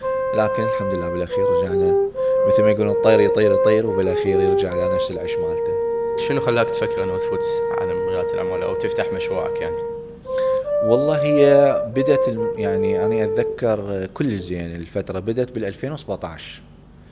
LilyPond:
\new Staff \with { instrumentName = "horn" } { \time 4/4 \tempo 4 = 141 c''2. b'4 | g'4 c''4. ais'4. | c''4 ais'8 gis'8 g'4 c''4 | ais'1~ |
ais'1~ | ais'1 | c''4 d''2. | c''4 ais'8 a'2~ a'8 | }